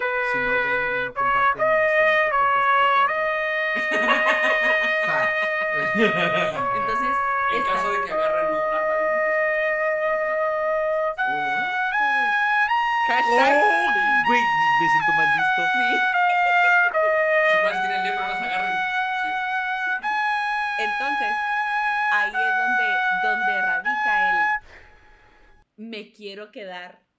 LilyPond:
\new Staff \with { instrumentName = "trumpet" } { \time 4/4 \tempo 4 = 78 b'4. cis''8 dis''4 cis''4 | dis''1~ | dis''8 cis''2 dis''4.~ | dis''2~ dis''8 fis''4 gis''8~ |
gis''8 ais''4 gis''4 ais''4 gis''8 | fis''4 f''4 dis''4 fis''4~ | fis''2 gis''2~ | gis''4 fis''2 gis''4 | }